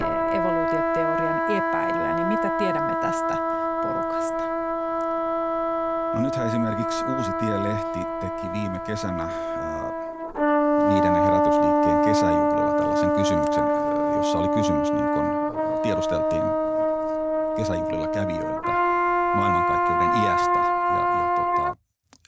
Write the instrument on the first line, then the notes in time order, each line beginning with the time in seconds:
trombone
0.00 E4
10.36 D4
15.53 D#4
18.63 F4